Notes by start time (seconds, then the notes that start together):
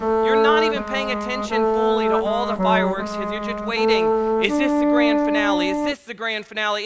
0.00 A3
0.74 G#3
1.49 A3
2.24 G#3
2.57 F#3
2.97 G#3
3.74 A3
4.46 D4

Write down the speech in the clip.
You're not even paying attention fully to all the fireworks because you're just waiting. Is this the grand finale? Is this the grand finale?